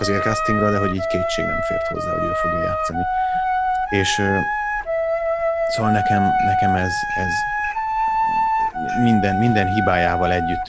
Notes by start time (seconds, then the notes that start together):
0.00 D#5
0.97 E5
1.94 D#5
2.91 F#5
3.86 G#5
4.85 E5
5.81 F#5
6.76 G#5
7.74 A5
8.72 F#5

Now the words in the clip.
az castingra, de hogy így kétség nem fért hozzá, hogy ő fogja játszani. És szóval nekem, nekem ez, ez minden, minden hibájával együtt